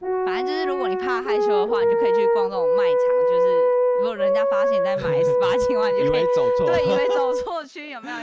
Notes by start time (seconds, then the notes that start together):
0.02 F#4
1.24 G#4
1.68 A#4
2.52 B4
4.16 C#5
5.01 B4